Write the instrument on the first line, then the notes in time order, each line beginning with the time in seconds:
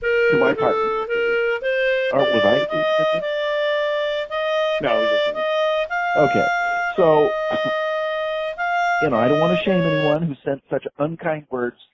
clarinet
0.01 A#4
0.55 A4
1.07 A#4
1.61 C5
2.16 D5
2.68 D#5
3.20 D5
4.29 D#5
4.83 D5
5.33 D#5
5.89 F5
6.94 D#5
8.56 F5
9.10 D#5
9.65 C#5